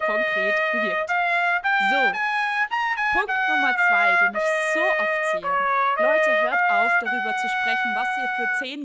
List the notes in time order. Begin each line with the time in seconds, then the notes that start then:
0.00 D#5
1.08 F5
1.63 G5
2.13 G#5
2.70 A#5
2.96 G#5
3.27 F#5
3.77 F5
4.34 D#5
5.43 C#5
5.96 D#5
6.51 F5
7.04 F#5